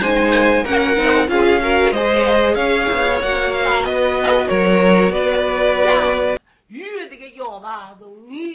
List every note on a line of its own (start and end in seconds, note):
0.00 0.64 G#3
0.00 0.65 D#4
0.00 0.63 C5
0.00 0.64 G#5
0.63 0.97 A#3
0.63 0.96 C#4
0.63 1.27 A#4
0.63 1.28 F#5
0.96 1.28 C4
0.96 1.28 D#4
1.28 1.91 C#4
1.28 1.59 F4
1.28 1.62 G#4
1.28 1.92 F5
1.62 1.94 F#4
1.62 1.93 A#4
1.91 2.55 G#3
1.91 3.22 G#4
1.91 2.55 C5
1.91 2.54 D#5
2.54 2.87 C#4
2.54 3.82 C#5
2.54 3.18 F5
2.91 3.22 B3
3.22 3.84 A#3
3.22 6.37 F#4
3.22 3.52 F#5
3.52 3.84 F5
3.84 4.47 B3
3.84 4.48 B4
3.84 4.47 D#5
4.47 5.09 F#3
4.47 5.12 A#4
4.47 5.11 C#5
5.09 6.37 B3
5.09 6.37 B4
5.09 6.37 D5